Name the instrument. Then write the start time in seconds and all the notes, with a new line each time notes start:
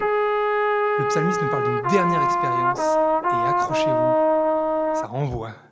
trombone
0.00 G#4
1.83 F4
2.77 D#4
3.23 F4
3.69 D#4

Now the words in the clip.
Le psalmiste nous parle d'une dernière expérience et accrochez-vous, ça renvoie